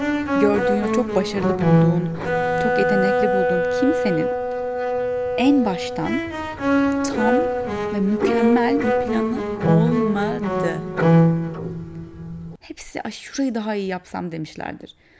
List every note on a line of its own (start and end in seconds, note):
0.00 0.26 D4
0.26 0.54 C#4
0.56 0.82 B3
0.82 1.07 A3
1.07 1.35 G#3
1.40 1.61 F#3
1.61 2.16 E3
2.24 6.04 B3
6.04 6.30 E4
6.30 6.58 D#4
6.59 7.14 C#4
7.16 7.67 B3
7.67 8.22 G#3
8.25 8.80 A#3
8.82 9.08 B3
9.08 9.35 A3
9.35 9.63 G#3
9.63 9.90 E3
9.90 10.16 A3
10.16 10.44 G#3
10.44 10.99 F#3
11.01 11.56 E3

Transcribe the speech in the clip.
gördüğün, çok başarılı bulduğun, çok yetenekli bulduğun kimsenin en baştan tam ve mükemmel bir planı olmadı. Hepsi şurayı daha iyi yapsam demişlerdir.